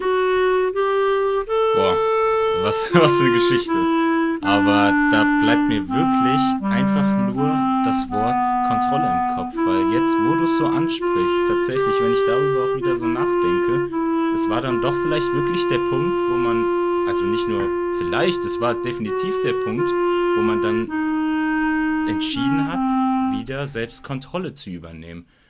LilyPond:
\new Staff \with { instrumentName = "clarinet" } { \time 4/4 \tempo 4 = 82 fis'4 g'4 a'2 | f'4 e'4 d'2 | c'4 g4 c'4 b4~ | b4 e'2 f'4 |
g'4. f'16 e'16 f'4 e'4 | f'1~ | f'2 fis'4 f'4~ | f'8 dis'2 cis'8 c'4 | }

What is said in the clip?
Boah, was, was eine Geschichte. Aber da bleibt mir wirklich einfach nur das Wort Kontrolle im Kopf, weil jetzt, wo du es so ansprichst, tatsächlich, wenn ich darüber auch wieder so nachdenke, es war dann doch vielleicht wirklich der Punkt, wo man, also nicht nur vielleicht, es war definitiv der Punkt, wo man dann entschieden hat, wieder selbst Kontrolle zu übernehmen.